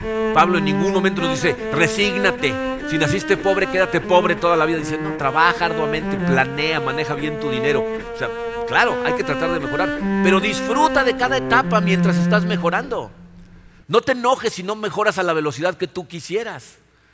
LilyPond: \new Staff \with { instrumentName = "cello" } { \time 4/4 \tempo 4 = 150 a4 g2 c'8 b8 | a4 b4 c'4 d'4 | dis'8 d'8 c'8 ais8 gis4 ais4 | dis4 ais4 a4 g8 f8 |
ais2 a2 | ais2 b4 c'4 | d'4 g4 c'2 | c4 f2. | }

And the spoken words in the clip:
Pablo en ningún momento nos dice, resígnate, si naciste pobre, quédate pobre toda la vida. Dice, no, trabaja arduamente, planea, maneja bien tu dinero. O sea, claro, hay que tratar de mejorar, pero disfruta de cada etapa mientras estás mejorando. No te enojes si no mejoras a la velocidad que tú quisieras.